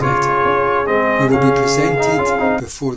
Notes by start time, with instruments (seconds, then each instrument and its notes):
0.00 tuba C#3, trombone F4, horn G#4, trumpet C#5
0.44 tuba C#4
0.86 tuba G#3, trombone C4, trumpet D#5
1.30 tuba C#3, trombone C#4, trumpet F5
1.98 trombone D#4
2.17 tuba C#4, trombone F4
2.39 tuba C4, trombone D#4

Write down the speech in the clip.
letter, we will be presented before